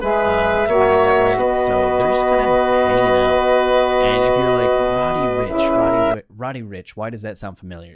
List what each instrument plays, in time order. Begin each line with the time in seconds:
0.00 bassoon G#3, saxophone G#4, oboe B4, flute E5
0.67 bassoon A#3, saxophone F#4, oboe C#5
1.35 bassoon B3, oboe B4, flute D#5
4.75 bassoon B2
5.45 bassoon C#3, saxophone E4, flute E5
5.80 oboe A#4